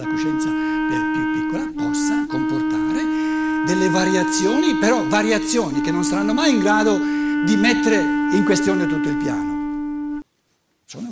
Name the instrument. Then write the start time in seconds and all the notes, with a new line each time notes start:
clarinet
0.00 D#4
1.73 D4
2.26 D#4
5.69 D4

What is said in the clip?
la coscienza più piccola, possa comportare delle variazioni, però variazioni che non saranno mai in grado di mettere in questione tutto il piano. Sono